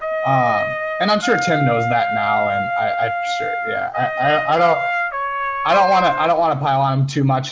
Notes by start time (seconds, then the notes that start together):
0.00 D#5
1.21 F5
3.93 D#5
4.56 F5
5.11 C#5
5.72 C5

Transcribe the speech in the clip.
Um, and I'm sure Tim knows that now. And I, am sure, yeah, I, I, I don't, I don't want to, I don't want to pile on him too much.